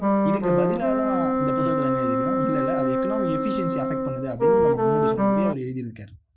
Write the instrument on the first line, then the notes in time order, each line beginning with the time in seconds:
bassoon
0.00 G3
0.41 F3
0.79 C4
4.39 A#3
4.75 A3
5.16 G3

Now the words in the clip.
இதுக்கு பதிலாக தான் இந்த புத்தகத்தில் என்ன எழுதியிருக்கோம் இல்லை இல்லை அது எக்கனாமிக் எஃபிஷியன்சி அஃபெக்ட் பண்ணுது அப்படின்னு நம்ம முன்னாடி சொன்னபடி அவர் எழுதியிருக்காரு.